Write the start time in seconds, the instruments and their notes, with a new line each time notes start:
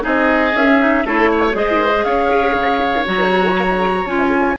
0.00 bassoon C4, clarinet D#4, oboe G#4, flute D#5
0.53 bassoon C#4, clarinet C#4, flute E5
0.79 clarinet D#4
1.05 bassoon A3, clarinet E4, oboe A4, flute C#5
1.31 oboe C#5
1.52 bassoon G#3, clarinet G#4, oboe C5, flute D#5
2.04 bassoon C#4, oboe C#5, flute F5
2.54 bassoon C#3
3.05 bassoon F#3, clarinet F#4, flute A#5
4.05 bassoon C#4, clarinet F4, flute G#5